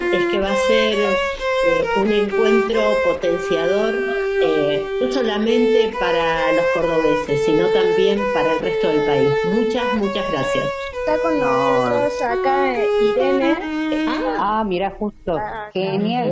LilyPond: \new Staff \with { instrumentName = "violin" } { \time 4/4 \tempo 4 = 132 f'4 c''4 cis''4 c''4 | ais'8 gis'8 g'4 c''4 g'4~ | g'1 | a'4 b'4 c''4 b'4 |
a'2 b'4 a'4~ | a'4. b'8 cis''2 | b'2. fis'4 | gis'4 fis'8 e'8 dis'2 | }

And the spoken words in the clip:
es que va a ser eh, un encuentro potenciador, eh, no solamente para los cordobeses, sino también para el resto del país. Muchas, muchas gracias. Está con nosotros acá eh, Irene. Ah, mira, justo. Genial.